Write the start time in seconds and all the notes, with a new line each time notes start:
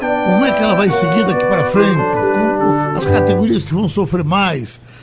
0.00 B3 D4 D5 G5
0.43 E4
0.86 A#3 F#4 C#5 F#5
1.30 B3 B4 D5
1.73 E3 G4 C5
1.94 F#3 D4 A4
2.15 G3 B4
2.38 G4
2.59 D3 A4
2.83 F#4
2.97 C4 G4
3.03 G2 B3 D4